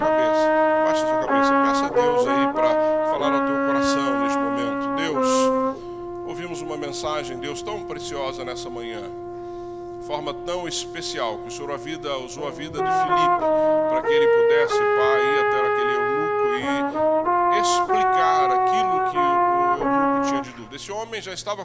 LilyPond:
\new Staff \with { instrumentName = "trombone" } { \time 4/4 \tempo 4 = 94 dis'2 cis'4 b8 cis'8 | dis'4 cis'2. | c'4 f'2.~ | f'1~ |
f'1 | fis'8 f'8 dis'4 ais'4 gis'4~ | gis'2 cis'8 dis'8 f'4 | fis'2 f'4 cis'4 | }